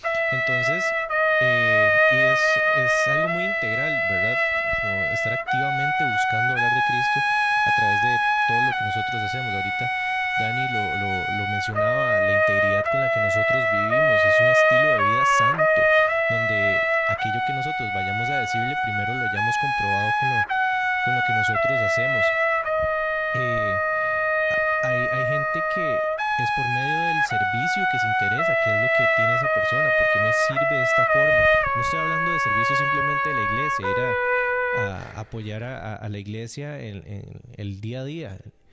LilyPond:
\new Staff \with { instrumentName = "trumpet" } { \time 4/4 \tempo 4 = 55 e''4 dis''2 e''4~ | e''4 fis''4 gis''2 | fis''2~ fis''8. dis''4 e''16~ | e''8. dis''4 cis''8 dis''8 e''4 fis''16~ |
fis''4.~ fis''16 gis''4 fis''4 e''16~ | e''8. dis''2.~ dis''16 | gis''4 fis''4 e''4 dis''4 | e''8 dis''8 cis''2 b'4 | }